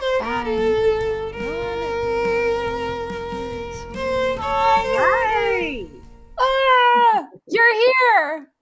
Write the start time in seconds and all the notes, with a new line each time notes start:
0.00 C5
0.23 A#4
0.44 A4
1.32 A#4
3.94 C5
4.42 C#5
4.83 C5
5.28 A#4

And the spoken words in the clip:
Bye. No, Hi. Hi. Ah, you're here.